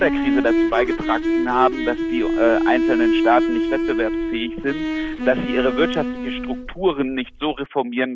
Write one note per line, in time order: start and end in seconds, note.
0.00 0.45 C#4
0.45 0.70 E4
0.73 0.85 F#4
0.86 0.98 E4
0.99 1.22 D#4
1.22 1.47 E4
1.49 1.72 F#4
1.72 1.96 D#4
1.96 4.66 E4
4.66 5.15 D#4
5.18 6.65 B3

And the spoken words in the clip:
der Krise dazu beigetragen haben, dass die äh, einzelnen Staaten nicht wettbewerbsfähig sind, dass sie ihre wirtschaftlichen Strukturen nicht so reformieren,